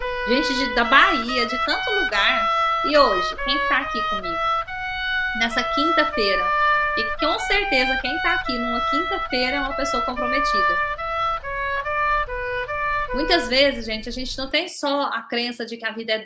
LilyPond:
\new Staff \with { instrumentName = "oboe" } { \time 4/4 \tempo 4 = 142 b'2 e''4 dis''8 e''8 | fis''4 e''2 dis''4 | cis''4 dis''4 e''4 fis''4~ | fis''4 e''4. d''4.~ |
d''4 e''8 fis''8 g''4 fis''4 | e''2 fis''4 e''4 | d''2 e''4 cis''4 | d''4 b'4 d''4 b'4 | }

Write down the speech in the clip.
gente de, da Bahia, de tanto lugar. E hoje, quem está aqui comigo? nessa quinta-feira. E com certeza quem está aqui numa quinta-feira é uma pessoa comprometida. Muitas vezes, gente, a gente não tem só a crença de que a vida é